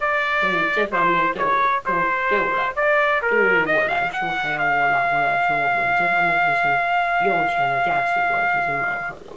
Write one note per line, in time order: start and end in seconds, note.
0.00 0.90 D5
0.91 1.37 C5
1.37 1.83 C#5
1.85 2.75 C5
2.75 3.21 D5
3.22 3.65 A#4
3.65 3.87 D#5
3.87 4.10 F5
4.12 4.58 F#5
4.58 9.16 F5